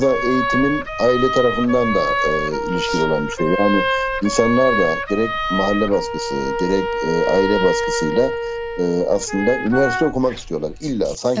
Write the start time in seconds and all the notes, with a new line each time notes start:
0.00 C#5
0.85 D#5
1.67 C#5
2.51 A#4
3.37 C5
4.24 C#5
5.06 D#5
5.91 A#4
9.27 G#4
9.70 F#4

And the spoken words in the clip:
da eğitimin aile tarafından da e, ilişkili olan bir şey. Yani insanlar da gerek mahalle baskısı, gerek e, aile baskısıyla e, aslında üniversite okumak istiyorlar. İlla sanki